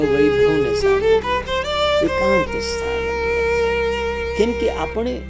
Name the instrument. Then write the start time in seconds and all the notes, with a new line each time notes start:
violin
0.01 G#4
0.81 G4
1.00 A4
1.22 B4
1.47 C5
1.63 D5
2.07 C5
2.46 A#4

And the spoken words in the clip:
વૈભવને સાંભળીએ. એકાંત સ્થાનની અંદર. કેમ કે આપણે